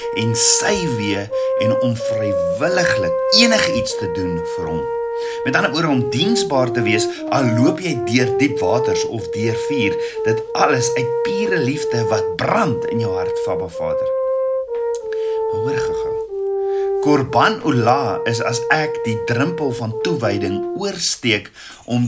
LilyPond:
\new Staff \with { instrumentName = "horn" } { \time 4/4 \tempo 4 = 92 ais'2 c''4 cis''4 | c''2 ais'2~ | ais'4 gis'8 g'8 f'4 dis'4 | f'8 g'8 a'4 ais'4. a'8 |
ais'2 a'4 ais'4~ | ais'4 c''4. ais'8 a'4~ | a'4 g'4. a'8 ais'4~ | ais'2~ ais'8 a'8 f'4 | }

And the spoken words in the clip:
en sy weë en om vrywilliglik enige iets te doen vir hom. Met ander woorde om diensbaar te wees al loop jy deur diep waters of deur vuur, dit alles uit pure liefde wat brand in jou hart vir Abba Vader. Maar hoor gou-gou. Korban Ula is as ek die drempel van toewyding oorsteek om